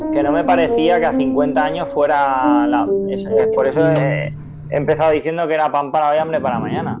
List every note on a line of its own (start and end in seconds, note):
0.00 0.22 D#4
0.22 0.43 D4
0.43 0.65 C4
0.67 1.11 A#3
1.11 1.55 C4
1.55 2.41 C#4
2.41 2.85 D4
2.85 3.29 G3
3.29 3.73 A3
3.73 4.17 D3